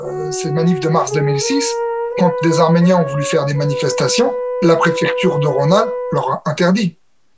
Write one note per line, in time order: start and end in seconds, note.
0.04 1.07 F#4
1.07 1.41 G#4
1.41 2.10 A#4
2.10 2.80 B4
2.80 3.51 C#5
3.54 6.32 B4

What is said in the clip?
ces manifs de mars 2006, quand des Arméniens ont voulu faire des manifestations, la préfecture de Ronald leur a interdit